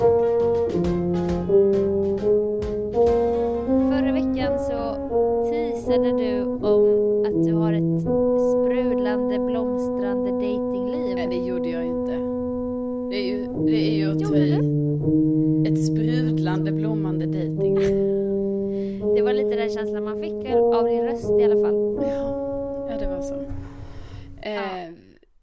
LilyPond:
\new Staff \with { instrumentName = "tuba" } { \time 4/4 \tempo 4 = 82 ais4 f4 g4 gis4 | ais4 c'4 cis'4 ais4 | b4 gis4 e4 b4~ | b1~ |
b2~ b8 dis4 d8~ | d8 dis2.~ dis8 | g2 gis2 | ais4 gis4 cis'2 | }